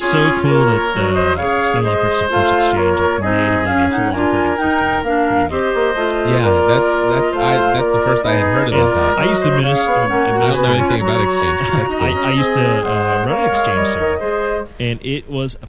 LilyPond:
<<
  \new Staff \with { instrumentName = "flute" } { \time 4/4 \tempo 4 = 131 cis''2~ cis''8 dis''8 f''4 | dis''4 f''4 cis''4 dis''4 | f''8 fis''8 gis''4 g''4 f''4 | dis''2 d''4. dis''8 |
f''4 d''4 dis''4 d''4 | dis''4 f''4 fis''4 gis''4 | ais''2. gis''4 | fis''4 f''4 dis''2 | }
  \new Staff \with { instrumentName = "oboe" } { \time 4/4 gis'4 ais'4. c''8 cis''4 | c''2 ais'4 gis'4~ | gis'4 ais'2. | c''2 ais'2 |
c''4 ais'4 gis'4 ais'4~ | ais'8 c''8 cis''4.~ cis''16 ais'16 b'8 cis''16 b'16 | cis''2 dis''2 | c''4 cis''2 c''4 | }
  \new Staff \with { instrumentName = "clarinet" } { \time 4/4 f'2 fis'4 gis'4~ | gis'4 f'2 dis'4 | cis'8 dis'8 f'4 dis'4 d'4 | g'4 f'2.~ |
f'2 dis'4 f'4 | fis'4 gis'4 cis'8 fis'4 f'8 | fis'2. gis'4~ | gis'4 ais'2 gis'4 | }
  \new Staff \with { instrumentName = "bassoon" } { \time 4/4 cis'4 ais4 fis4 cis4 | gis4 a4 ais4 c'4 | cis'4 d'4 dis'4 ais4 | c'8 ais8 a4 ais2 |
a4 ais4 b4 ais8 gis8 | fis4 cis'8 b8 ais4 b8 cis'8 | fis4 fis'8 f'8 dis'8 cis'8 c'4 | gis4 ais8 gis8 g8 dis8 gis4 | }
>>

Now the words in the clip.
so cool that uh, Snow Leopard supports Exchange like natively. The whole operating system does. It's pretty neat. Yeah, that's that's I that's the first I had heard about And that. I used to administer. administer I don't know anything about Exchange, but that's cool. I, I used to uh, run an Exchange server, and it was a